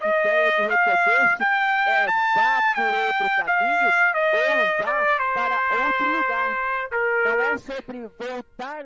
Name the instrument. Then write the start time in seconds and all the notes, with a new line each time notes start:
trumpet
0.00 D#5
0.69 F5
1.39 G5
2.07 A5
2.74 G5
3.46 F5
4.14 D#5
4.86 D5
5.18 C5
6.91 A#4